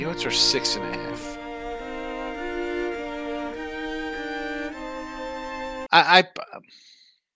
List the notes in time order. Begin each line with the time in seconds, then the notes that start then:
0.00 A#2 D4 F4 A#4
1.18 A#3 A#4 F5
1.78 C4 D#4
2.34 D4 F4
2.95 A#3 D4
3.54 D#4 G5
4.15 D4
4.71 C4 C5 A5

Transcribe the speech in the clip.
Yotes are six and a half. I